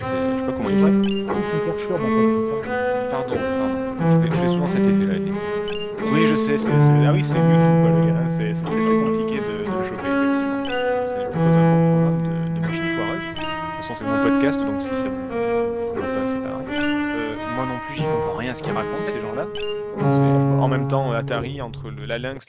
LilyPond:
\new Staff \with { instrumentName = "double bass" } { \time 4/4 \tempo 4 = 90 c'4 g4 gis4 a4 | b4 c'4 e8 f8 g4 | gis4 a4 d4 e4~ | e4 a4 gis8 fis8 cis'4 |
b4 e2 e'4 | dis'4 cis'4~ cis'16 c'8. ais4 | c'4 d'4 dis'4 dis4 | gis2 cis2 | }